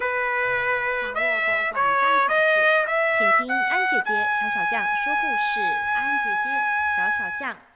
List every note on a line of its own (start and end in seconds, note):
0.00 1.14 B4
1.14 1.72 E5
1.74 2.28 C#5
2.28 2.86 D#5
2.86 3.44 E5
3.48 4.04 F#5
4.04 7.49 G#5